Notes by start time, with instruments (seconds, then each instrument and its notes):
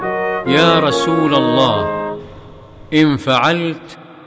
0.00 tuba F#3, trombone F#4, horn A#4, trumpet D#5
0.43 tuba F3, trombone C4, horn A4, trumpet F5
0.67 trumpet D#5
0.86 tuba A#3, trombone C#4, horn F4, trumpet C#5
1.29 tuba D#3, trombone D#4, horn A#4
1.72 tuba G#3, horn G#4, trumpet C5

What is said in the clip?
يا رسول الله إن فعلت